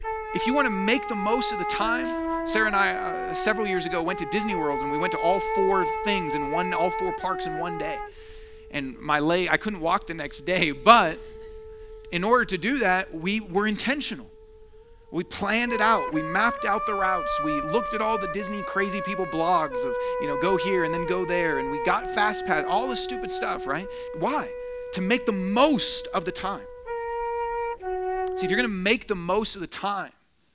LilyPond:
\new Staff \with { instrumentName = "flute" } { \time 4/4 \tempo 4 = 67 a'4 gis'4 e'4 fis'4~ | fis'8 gis'8 a'2. | fis'8 gis'8 a'2.~ | a'1~ |
a'4. b'8 cis''8 d''4.~ | d''8 cis''4. b'4. ais'8~ | ais'8 fis'2 b'4.~ | b'2 ais'4 fis'4 | }